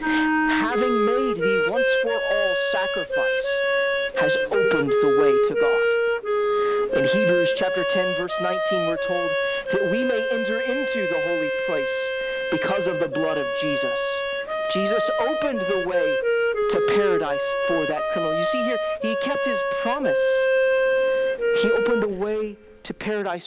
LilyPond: \new Staff \with { instrumentName = "clarinet" } { \time 4/4 \tempo 4 = 87 dis'4 gis'4 ais'8 c''8 cis''4~ | cis''8 c''8 cis''4 c''8 ais'8 gis'4 | ais'4 gis'4 c''4 cis''4 | dis''4 cis''4 c''2~ |
c''2. cis''4~ | cis''4 dis''4. cis''8 c''8 ais'8 | gis'4 cis''4 dis''4. cis''8~ | cis''4 c''2 ais'4 | }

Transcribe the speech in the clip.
having made the once for all sacrifice, has opened the way to God. In Hebrews chapter 10, verse 19, we're told that we may enter into the holy place because of the blood of Jesus. Jesus opened the way to paradise for that criminal. You see here, he kept his promise. He opened the way to paradise